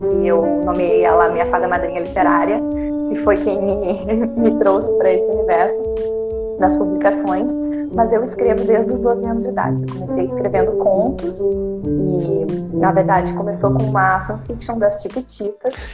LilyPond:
\new Staff \with { instrumentName = "tuba" } { \time 4/4 \tempo 4 = 137 g4 d'4 a4 b4 | cis'4 d'2. | cis'2 d'4 a4~ | a2. d'4~ |
d'2 fis4 g4~ | g2 c4 c'8 b8 | a8 g8 fis4 g4 d4 | g8 f8 e4 f4 c4 | }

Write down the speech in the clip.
que eu nomeei ela minha fada madrinha literária, e foi quem me, me trouxe para esse universo das publicações mas eu escrevo desde os 12 anos de idade. Eu comecei escrevendo contos e, na verdade, começou com uma fanfiction das Chiquititas.